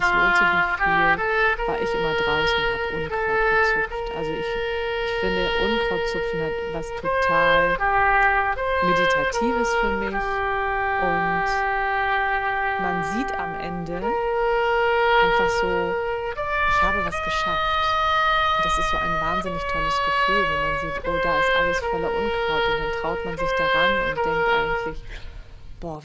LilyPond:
\new Staff \with { instrumentName = "oboe" } { \time 4/4 \tempo 4 = 77 f'4 g'8 a'8 ais'2 | a'4 ais'2.~ | ais'4 c''4 g'4 c''4 | ais'4 g'2.~ |
g'2 ais'2~ | ais'4 d''4 dis''2~ | dis''4 cis''2 c''4 | ais'2 c''4 ais'4 | }